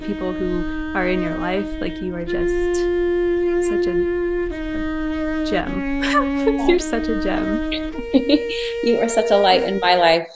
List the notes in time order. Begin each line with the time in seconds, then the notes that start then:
0.00 D#4
2.26 F4
4.50 D#4
5.64 C#4
6.78 D#4
7.92 A#4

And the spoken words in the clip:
people who are in your life. Like you are just such a gem. You're such a gem. you are such a light in my life,